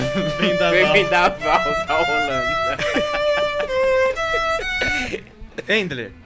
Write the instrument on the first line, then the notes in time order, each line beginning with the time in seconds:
violin
0.01 D5
1.40 E5
1.87 F5
2.30 E5
2.79 D5
3.67 C5
4.16 E5
4.60 F#5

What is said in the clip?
Vendaval. Vendaval da Holanda. Endler.